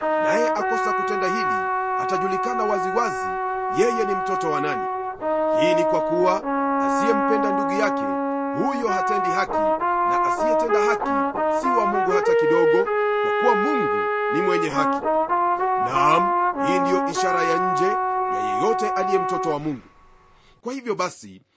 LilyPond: \new Staff \with { instrumentName = "trombone" } { \time 4/4 \tempo 4 = 98 dis'4 fis'2.~ | fis'1~ | fis'8 dis'2 cis'4.~ | cis'2~ cis'8 fis'4 dis'8 |
f'4 dis'8 gis'8 cis'8 dis'8 f'8 fis'16 gis'16 | ais'4 gis'2. | cis'8 dis'8 f'8 fis'8 f'4 cis'4 | fis'1 | }